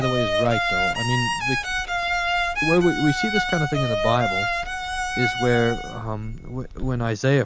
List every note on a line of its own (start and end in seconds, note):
0.00 0.47 D#5
0.50 0.94 F5
0.94 1.40 A#5
1.40 1.63 G#5
1.63 1.87 F#5
1.87 2.55 F5
2.55 2.78 G#5
2.81 3.73 F#5
3.73 4.20 D#5
4.20 4.65 F5
4.65 6.04 F#5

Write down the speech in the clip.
the way, is right though. I mean, the where we, we see this kind of thing in the Bible is where um, w- when Isaiah,